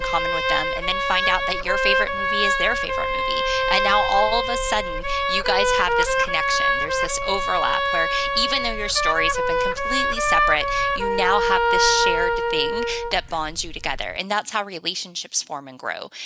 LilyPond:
\new Staff \with { instrumentName = "oboe" } { \time 4/4 \tempo 4 = 146 c''2 cis''2 | c''4 cis''2 c''4~ | c''1~ | c''16 cis''4 b'4 ais'8 c''8 cis''8.~ |
cis''8. c''8 cis''2~ cis''8.~ | cis''4.~ cis''16 d''8 cis''8 b'4 cis''16~ | cis''8. d''4 cis''4 ais'4~ ais'16~ | ais'1 | }